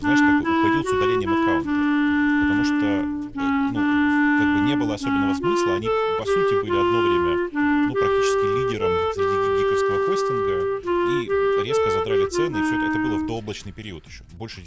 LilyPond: \new Staff \with { instrumentName = "clarinet" } { \time 4/4 \tempo 4 = 144 d'4 e'4 fis'4 e'4 | d'1 | cis'4 d'2. | cis'4 f'4 a'4 g'4 |
f'2 d'4 g'4~ | g'4 a'4 g'2~ | g'2 f'4 g'4 | a'4 g'8 f'8 dis'2 | }